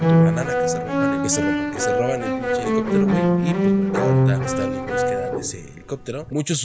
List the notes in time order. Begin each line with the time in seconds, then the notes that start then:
0.00 E3
0.42 B3
0.87 C#4
1.31 D4
1.78 B3
2.20 C4
2.41 B3
2.64 A3
2.87 G3
3.10 F3
3.52 G3
3.98 C3
4.43 C4
4.89 B3